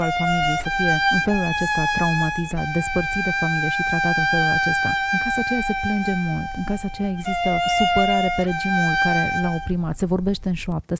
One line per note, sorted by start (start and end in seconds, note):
0.00 0.62 F5
0.64 1.27 G5
1.28 2.53 G#5
2.56 7.24 G5
7.24 8.46 F5
8.46 9.71 G5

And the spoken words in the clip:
al familiei să fie în felul acesta traumatizat, despărțit de familie și tratat în felul acesta. În casa aceea se plânge mult, în casa aceea există supărare pe regimul care l-a oprimat, se vorbește în șoaptă,